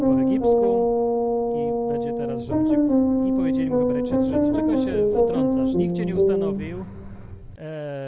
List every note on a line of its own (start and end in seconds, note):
0.00 0.40 C4
0.40 2.44 A#3
2.50 2.69 D#4
2.69 2.88 D4
2.88 3.70 C4
3.70 4.10 B3
4.11 4.31 C4
4.32 4.53 D4
4.53 4.72 D#4
4.72 4.91 C4
4.91 5.12 G#3
5.14 5.34 A#3
5.34 5.73 C4
5.73 6.14 F3
6.15 6.56 G3